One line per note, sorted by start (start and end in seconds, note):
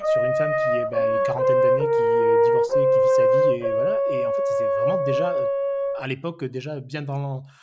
0.00 0.90 D#5
0.92 1.36 C#5
1.36 1.79 C5
1.79 2.69 A#4
2.69 3.59 C5
3.60 6.07 C#5